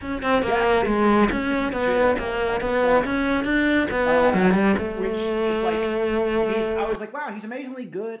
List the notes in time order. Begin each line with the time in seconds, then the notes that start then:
0.01 C#4
0.22 C4
0.42 A#3
0.85 G#3
1.31 C#4
1.72 B3
2.18 A#3
2.60 B3
3.04 C#4
3.44 D4
3.90 B3
4.33 F#3
4.53 G3
4.77 A3